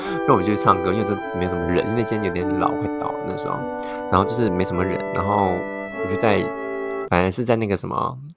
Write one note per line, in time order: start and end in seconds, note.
0.00 1.22 E4
0.00 1.18 G4
0.00 1.20 B4
0.00 2.39 G5
1.19 2.39 C#4
1.19 2.37 E4
1.19 3.55 A4
2.38 5.90 D4
2.38 2.97 D4
2.38 4.73 F#5
2.97 3.56 C#4
3.58 4.17 B3
3.58 5.93 B4
4.17 4.74 A3
4.73 5.91 G3
4.73 7.08 E5
5.90 7.08 A3
5.90 7.08 C#4
5.90 6.51 A4
6.52 7.08 G4